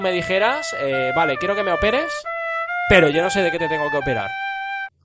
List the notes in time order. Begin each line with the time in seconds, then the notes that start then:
0.00 E5
0.91 F5
1.34 D5
2.24 E5
2.67 F5
3.12 G5
3.57 A5
4.00 G5